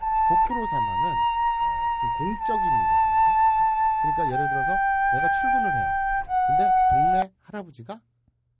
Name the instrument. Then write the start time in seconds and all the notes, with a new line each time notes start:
flute
0.00 A5
0.49 A#5
2.38 A5
4.30 G5
6.26 F#5